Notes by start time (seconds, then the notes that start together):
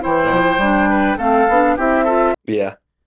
0.00 E3 E4 C5 G5
0.30 F3
0.57 G3 D4
0.89 B4
1.17 A3 C4 A4 F5
1.48 B3 D4
1.76 C4 E4 G4 E5
2.04 F4 A4